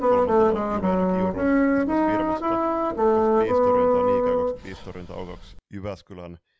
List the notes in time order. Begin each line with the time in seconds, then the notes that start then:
0.00 B3
0.26 A3
0.53 G#3
0.81 F#3
1.34 C#4
1.86 D#4
2.40 E4
2.96 A3
3.46 B3